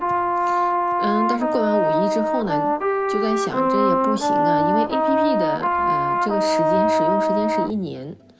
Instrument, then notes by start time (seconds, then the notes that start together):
trombone
0.00 F4
1.39 D#4
2.47 D4
2.80 G4
3.52 C4
4.19 D4
4.90 D#4
5.61 F4
6.29 D#4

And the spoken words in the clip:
嗯，但是过完五一之后呢，就在想这也不行啊，因为 A P P 的呃这个时间使用时间是一年，